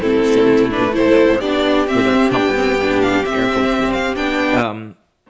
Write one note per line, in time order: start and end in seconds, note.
0.00 1.41 A3
0.00 0.69 C4
0.00 0.93 E4
0.00 0.70 A4
0.70 0.92 D4
0.70 0.94 B4
0.92 1.38 E4
0.92 1.39 A4
0.92 1.41 C5
1.39 1.86 B3
1.39 1.87 D4
1.39 4.61 G4
1.39 1.87 D5
1.86 2.31 C4
1.86 2.29 C4
1.86 2.31 E5
2.29 3.23 B3
2.29 2.52 D4
2.29 3.00 G5
2.54 2.77 C4
2.81 3.24 D4
3.01 3.24 F5
3.24 4.15 C4
3.24 4.16 C4
3.24 3.92 E5
3.92 4.15 F5
4.15 4.61 B3
4.15 4.61 D4
4.15 4.61 G5